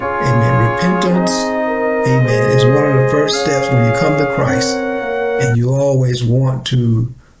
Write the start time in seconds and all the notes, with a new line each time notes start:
0.00 C#4 F4 G#4 C#5
1.09 C4 D#4 D#5
1.66 A#4
2.21 G#3 G#4 C5
3.30 C#4 C#5 F5
4.46 C4 A#4 F#5
5.00 A#3